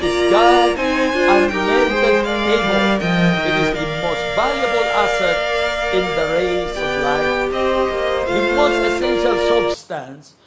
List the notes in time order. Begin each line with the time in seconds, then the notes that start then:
0.00 A#3 F4 D5 A#5
0.75 C4 D#4 C5 G#5
1.13 D4 F4
1.48 D#4 G4 A#4 G5
1.87 G#3 G#4 C5
2.23 A#4 D5 F5
2.62 G3
2.99 F3 D#5 G5
3.35 D#3
3.74 A#3 D5 F5
6.74 B3 G4 G5
7.51 C4 C5 D#5
7.89 A#3
8.26 A3 F4 F5
9.00 A#3 A#4 D5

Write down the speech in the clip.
is God unmerited favor. It is the most valuable asset in the race of life. The most essential substance